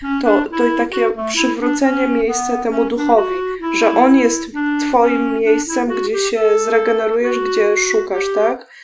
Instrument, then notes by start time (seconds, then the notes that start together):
clarinet
0.01 C#4
0.23 D4
0.50 E4
0.89 F#4
1.14 A3
1.34 E4
1.58 D4
1.82 C#4
2.25 B3
2.67 C#4
2.95 D4
3.14 F#4
3.58 E4
4.52 D4
4.98 C#4
5.42 D4
5.65 E4
5.86 F#4
6.10 G4
6.32 A4
7.20 F#4
8.10 G4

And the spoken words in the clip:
To, to takie przywrócenie miejsca temu duchowi, że on jest twoim miejscem, gdzie się zregenerujesz, gdzie szukasz, tak?